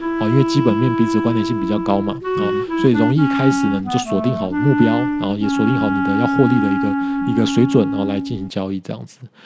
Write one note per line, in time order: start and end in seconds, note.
0.00 2.21 E4
2.21 2.66 F#4
2.66 2.89 E4
2.91 3.13 D4
3.14 3.81 C#4
3.83 4.04 B3
4.04 4.48 A3
4.48 5.37 D4
5.37 8.50 C#4